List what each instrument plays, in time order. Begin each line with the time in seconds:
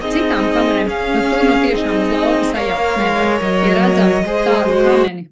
0.00 cello C4, viola D#4, violin G#4 D#5
0.85 viola C#4, cello C#4, violin F5
1.71 cello C4, viola D#4, violin D#5
2.54 cello A#3, viola A#4, violin C#5 F5
2.98 cello G#3
3.41 cello F#3, violin D#5
4.23 cello G#3, viola G#4, violin C5
4.66 viola F#4